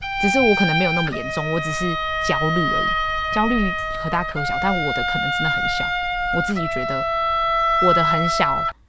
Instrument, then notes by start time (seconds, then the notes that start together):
oboe
0.01 G5
1.12 D#5
4.35 F5
6.55 E5